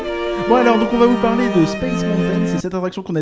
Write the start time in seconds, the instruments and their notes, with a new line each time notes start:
0.00 cello A#3, viola F4, violin D5
0.07 violin A#4
0.46 cello G#3
0.90 cello G3, viola G4, violin D#5
1.77 cello F3, viola C4, violin A4